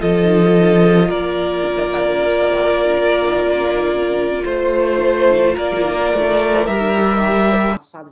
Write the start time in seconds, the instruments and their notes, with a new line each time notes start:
0.00 cello F3, viola F4, violin A4 D#5
1.08 cello A#3, violin A#4 D5
4.44 cello A3, violin C5
5.53 cello A#3, violin A#4 D5
6.13 cello A3
6.66 cello G3, viola G4, violin E5